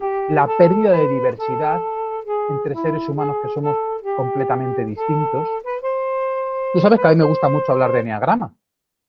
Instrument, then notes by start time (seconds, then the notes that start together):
saxophone
0.00 G4
0.45 A4
0.90 B4
1.37 A4
2.24 G#4
2.70 E4
3.15 G#4
3.60 A4
4.01 G4
4.95 A4
5.63 B4
5.81 C5
6.94 B4
7.19 C5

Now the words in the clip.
la pérdida de diversidad entre seres humanos que somos completamente distintos. Tú sabes que a mí me gusta mucho hablar de enneagrama.